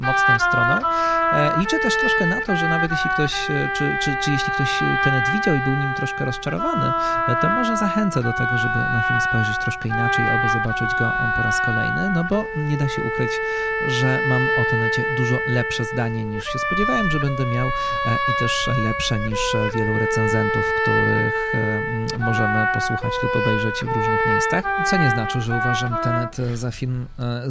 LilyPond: \new Staff \with { instrumentName = "oboe" } { \time 4/4 \tempo 4 = 73 g'8 f'8 e'4 a'4 g'8 fis'8 | g'1 | e'2 fis'2 | g'4 fis'2 a'4~ |
a'1 | d''4 cis''2~ cis''8 b'8 | a'2. fis'4 | b'4 a'4 g'4 fis'8 e'8 | }